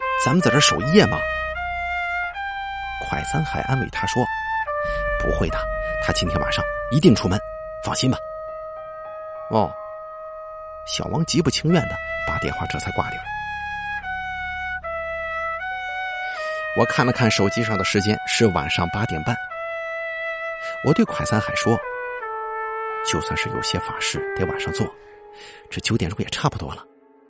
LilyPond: \new Staff \with { instrumentName = "trumpet" } { \time 4/4 \tempo 4 = 77 c''8 d''8 dis''4 f''4 g''4~ | g''4 a''4 d''4 dis''4 | d''4 dis''2.~ | dis''2. e''4 |
fis''4 gis''4 fis''4 e''4 | fis''4 dis''4 e''4 fis''4~ | fis''4 e''2 d''4 | b'8 a'2~ a'8 g'4 | }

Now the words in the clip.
咱们在这守一夜吗？快三海安慰他说：“不会的，他今天晚上一定出门，放心吧。”哦，小王极不情愿的把电话这才挂掉。我看了看手机上的时间，是晚上八点半。我对快三海说：“就算是有些法事得晚上做，这九点钟也差不多了。”